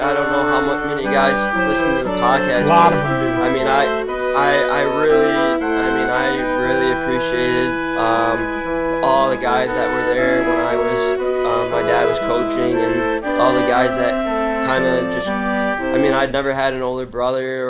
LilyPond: <<
  \new Staff \with { instrumentName = "clarinet" } { \time 4/4 \tempo 4 = 118 a'2 b'4 c''4 | d''8 c''8 b'4 e''2 | dis''2 e''4 fis''4~ | fis''8 g''4. gis''2~ |
gis''2. fis''4 | e''2 dis''4 e''4~ | e''4 c''4 d''4 e''4~ | e''4 d''2 c''4 | }
  \new Staff \with { instrumentName = "oboe" } { \time 4/4 fis'2 g'2 | a'4 g'2 c''4 | b'4. a'8 g'4 c''4 | b'1~ |
b'2. a'4 | gis'4 cis''4 b'2~ | b'4 a'4 g'2 | a'2 g'2 | }
  \new Staff \with { instrumentName = "viola" } { \time 4/4 d'2. e'4 | d'2 e'4 fis'4~ | fis'2 e'2 | dis'4 e'2.~ |
e'2. dis'4 | e'4 fis'2 gis'4 | e'2 d'4 c'4~ | c'2 b4 e'4 | }
  \new Staff \with { instrumentName = "bassoon" } { \time 4/4 d2 g4 fis8 e8 | fis4 g4 c'8 b8 a4 | b2 c'8 b8 a4 | b4 e2. |
gis4 e4 gis8 a8 b4 | cis'8 b8 ais4 b4 e4 | gis4 a4 b4 c'4 | a4 f4 g4 c4 | }
>>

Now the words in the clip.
I don't know how much many guys listen to the podcast. a lot of them do I mean I I I really I mean I really appreciated um, all the guys that were there when I was uh, my dad was coaching, and all the guys that kind of just I mean I'd never had an older brother